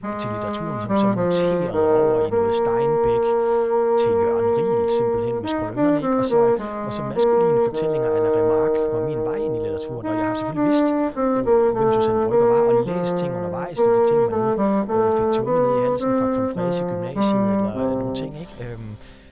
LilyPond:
\new Staff \with { instrumentName = "bassoon" } { \time 4/4 \tempo 4 = 105 gis4. g8 f4 dis4 | ais1~ | ais4. dis'8 d'8 c'8 ais8 gis8~ | gis8 ais4 dis2~ dis8~ |
dis4. dis'4 d'4 c'8 | ais8 a4 ais4 f4. | ais4 a8 g8 a4 b4 | c'4 f4 g4 c4 | }